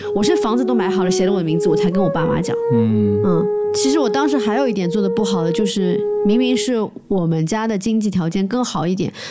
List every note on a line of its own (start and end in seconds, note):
0.00 0.48 G#4
0.48 1.44 F#4
1.44 1.91 G#4
1.91 2.15 C#5
2.15 2.39 B4
2.40 2.88 A#4
2.88 4.80 G#4
4.81 5.76 A#4
5.76 6.72 G#4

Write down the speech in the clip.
我是房子都买好了，写了我的名字，我才跟我爸妈讲。嗯嗯，其实我当时还有一点做的不好的，就是明明是我们家的经济条件更好一点，